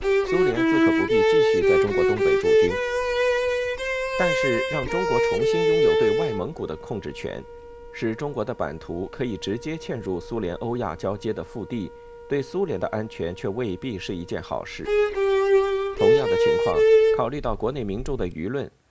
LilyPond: \new Staff \with { instrumentName = "violin" } { \time 4/4 \tempo 4 = 111 g'8 fis'8 e'4 a'4 g'8 fis'8 | g'8 a'8 b'2 c''4~ | c''4 ais'4 a'2 | ais'1~ |
ais'1~ | ais'1~ | ais'2.~ ais'8 gis'8 | g'4. a'8 ais'4 a'4 | }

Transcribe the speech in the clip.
苏联自可不必继续在中国东北驻军。但是，让中国重新拥有对外蒙古的控制权，使中国的版图可以直接嵌入苏联欧亚交接的腹地，对苏联的安全却未必是一件好事。同样的情况，考虑到国内民众的舆论，